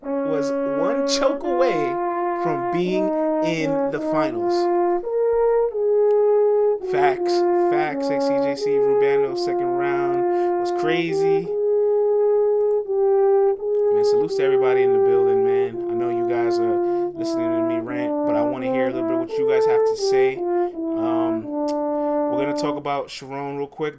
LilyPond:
\new Staff \with { instrumentName = "horn" } { \time 4/4 \tempo 4 = 84 cis'2 f'2 | dis'4 cis'8 dis'8 f'4 ais'4 | gis'4. fis'8 f'4 cis'4 | gis'4 f'2~ f'8 g'8 |
gis'2 g'4 gis'4 | g'2 f'2 | e'4 d'4 c'8 e'8 a'4 | g'8 f'8 e'4 d'2 | }